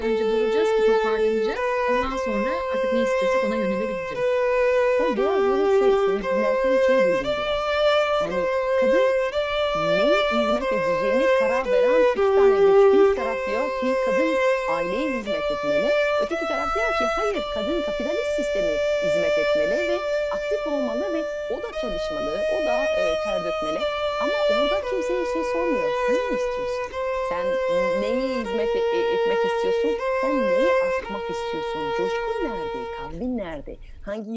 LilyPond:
\new Staff \with { instrumentName = "violin" } { \time 4/4 \tempo 4 = 58 a'4. b'8 c''2 | b'4 g'4 c''4 d''4 | c''4 d''4~ d''16 c''4 b'8 g'16~ | g'8. c''2 d''4 e''16~ |
e''8. d''2.~ d''16~ | d''4 dis''2 d''4 | b'2 c''4. ais'8~ | ais'4 c''4 ais'2 | }